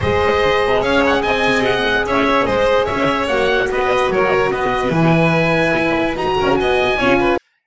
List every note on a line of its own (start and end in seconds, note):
0.00 0.81 G#3
0.00 3.30 G#4
0.00 0.80 C5
0.00 0.83 D#5
0.80 1.22 C#4
0.80 1.21 C#5
0.80 1.03 F5
1.06 1.22 F#5
1.21 2.05 C4
1.21 2.04 D#5
1.21 1.63 G#5
1.65 2.06 F#5
2.05 2.46 C#4
2.05 2.46 C#5
2.05 2.45 E5
2.45 2.88 G#3
2.45 2.85 C5
2.45 2.85 D#5
2.85 3.27 C#4
2.85 3.67 C#5
2.85 3.26 E5
3.27 3.68 A#3
3.27 4.90 F#4
3.27 3.68 F#5
3.70 4.09 B3
3.70 4.12 B4
3.70 4.10 D#5
4.09 4.50 F#3
4.09 4.52 A#4
4.09 4.51 C#5
4.51 4.90 B3
4.51 6.37 B4
4.51 4.92 D#5
4.90 5.72 E3
4.90 6.13 E4
4.90 6.17 G#5
5.75 6.16 E4
6.16 6.36 D#4
6.16 6.98 F#4
6.16 6.56 A#5
6.37 6.60 C#4
6.37 6.58 A#4
6.56 6.96 B3
6.56 6.98 D#5
6.56 7.38 G#5
6.96 7.38 C#4
6.96 7.38 F4
6.96 7.19 C#5
7.19 7.38 B4